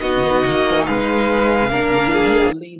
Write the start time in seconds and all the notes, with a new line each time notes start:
0.00 B3 D#4 F#4 D#5
0.44 A#3
0.86 G#3 B4 F5
1.69 A#3 D4 A#4
2.12 G#4